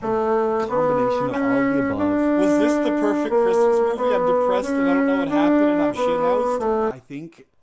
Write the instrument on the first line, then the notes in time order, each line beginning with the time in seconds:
bassoon
0.02 A3
0.68 B3
1.29 C#4
1.97 D4
3.29 A#3
3.97 B3
4.62 C#4
5.28 D4
5.95 B3
6.59 A3